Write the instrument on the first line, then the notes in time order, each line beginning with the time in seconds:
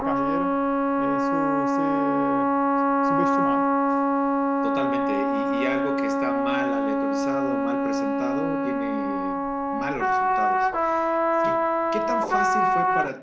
trombone
0.00 C#4
9.99 F#4
10.73 E4
12.30 F#4